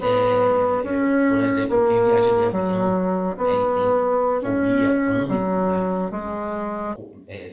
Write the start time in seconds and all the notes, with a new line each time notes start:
0.00 B3
0.83 C#4
1.69 A#3
2.52 F#3
3.36 B3
4.41 C#4
5.29 F#3
6.11 G#3